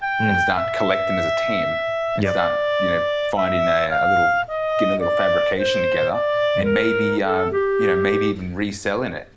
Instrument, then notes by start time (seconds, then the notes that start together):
clarinet
0.00 G5
0.55 E5
2.23 D5
3.35 E5
3.89 F5
4.47 D#5
4.99 D5
5.56 C5
6.11 D5
6.63 A#4
7.24 A4
7.51 G4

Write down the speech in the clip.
and start collecting as a team and Yep. start you know finding a, a little getting a little fabrication together and maybe um, you know maybe even reselling it